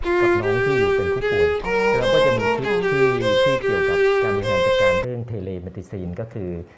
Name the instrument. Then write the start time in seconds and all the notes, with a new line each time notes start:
violin
0.04 F4
0.42 G4
1.20 G#4
1.64 A#4
2.01 C5
2.38 A#4
2.64 G#4
2.82 G4
3.20 C5
3.61 G4
4.42 C5